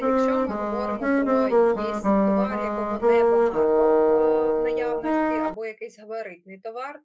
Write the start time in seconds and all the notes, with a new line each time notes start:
0.00 C4
0.48 G#3
1.00 C#4
1.25 C4
1.49 A#3
1.75 G#3
2.03 G3
2.48 G#3
3.00 A#3
3.52 D#3
5.02 D#4